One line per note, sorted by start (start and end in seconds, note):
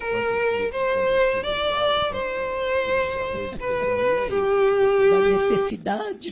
0.00 0.71 A#4
0.72 1.43 C5
1.43 2.12 D5
2.12 3.55 C5
3.60 4.29 B4
4.29 5.70 G4